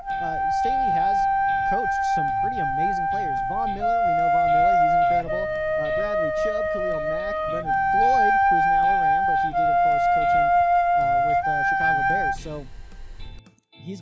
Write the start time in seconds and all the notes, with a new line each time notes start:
0.00 G5
3.79 F5
5.25 D#5
7.62 G5
9.52 F5
11.42 G5